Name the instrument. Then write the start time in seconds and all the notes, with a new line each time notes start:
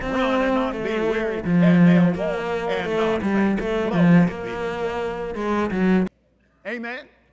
cello
0.01 C4
0.72 A3
1.44 F3
2.14 A#3
2.84 A3
3.21 G3
3.59 A3
3.92 F3
4.28 A#3
5.34 G#3
5.70 F#3